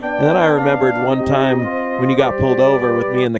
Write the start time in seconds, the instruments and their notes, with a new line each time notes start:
0.00 tuba B3, trombone D4, horn D5, trumpet G5
0.57 trumpet F5
1.07 tuba C4, trombone D#4, horn G4, trumpet D#5
1.63 trombone F4, horn C5
2.17 tuba G3, trombone G4, trumpet D5
2.72 horn B4